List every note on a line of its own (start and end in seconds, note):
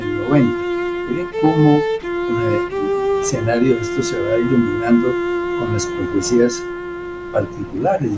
0.00 1.32 F4
1.32 1.99 A4
2.02 2.70 F4
2.70 3.33 G4
3.33 7.71 F4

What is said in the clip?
el 90. Miren cómo un escenario de esto se va iluminando con las profecías particulares,